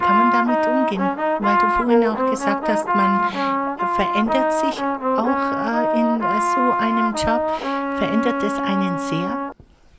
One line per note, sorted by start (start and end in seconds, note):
0.00 0.46 F4
0.46 0.94 D#4
0.97 1.17 C#4
1.17 1.41 D#4
1.43 1.87 F4
1.87 2.11 A#3
2.16 2.38 C4
2.38 2.61 C#4
2.61 2.85 D#4
2.86 3.33 F4
3.33 3.78 C#4
3.78 4.26 F4
4.27 4.75 D#4
4.76 4.99 C#4
4.99 5.23 C4
5.25 5.72 C#4
5.72 6.19 D#4
6.20 7.13 F4
7.13 7.61 D#4
7.62 9.52 C#4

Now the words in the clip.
Kann man damit umgehen? Weil du vorhin auch gesagt hast, man verändert sich auch äh, in äh, so einem Job. Verändert es einen sehr?